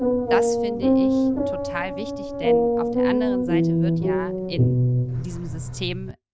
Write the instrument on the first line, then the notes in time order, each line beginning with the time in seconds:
tuba
0.00 B3
0.27 A#3
0.82 C4
1.36 C#4
2.43 A#3
2.94 B3
3.47 E3
4.01 F#3
4.57 B2